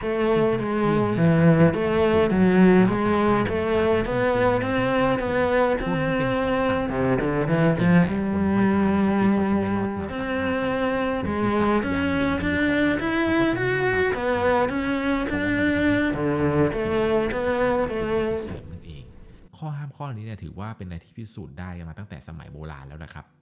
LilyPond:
\new Staff \with { instrumentName = "cello" } { \time 4/4 \tempo 4 = 104 a4 gis4 e4 a4 | fis4 gis4 a4 b4 | c'4 b4 c'2 | c8 d8 e8 f8 g2~ |
g4. c'2 gis8~ | gis8 cis'4 d'4 e'4 fis'8~ | fis'8 b4 cis'4 d'4. | d4 a4 b4 a4 | }